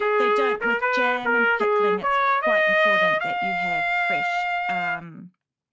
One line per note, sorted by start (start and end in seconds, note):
0.00 0.60 G#4
0.60 0.80 A#4
0.81 1.21 B4
1.24 1.59 A#4
1.59 2.00 G#4
2.02 2.41 C#5
2.41 3.20 D#5
3.20 5.01 F5